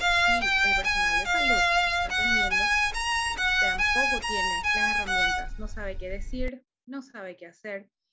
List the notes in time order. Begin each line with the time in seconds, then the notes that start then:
0.00 F5
0.41 G5
0.84 G#5
1.24 F5
2.10 F#5
2.50 G#5
2.94 A#5
3.37 F#5
3.78 G#5
4.22 A#5
4.63 G#5
5.06 F#5